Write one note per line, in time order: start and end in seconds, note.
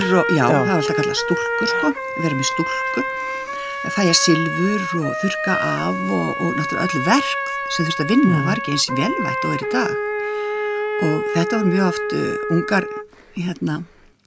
0.00 0.38 A#4
0.40 1.16 G#4
1.16 1.93 A#4
1.94 3.46 C5
3.46 5.00 C#5
5.01 5.77 D#5
5.77 8.84 C#5
8.88 9.61 C5
9.61 13.07 G#4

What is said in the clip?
og, já, Já. það var alltaf kallað stúlkur sko, vera með stúlku. Fæja silfur og þurka af og, og náttúrulega öllu verk sem þurfti að vinna, það var ekki eins velvætt og er í dag. Og þetta voru mjög oft uh, ungar hérna,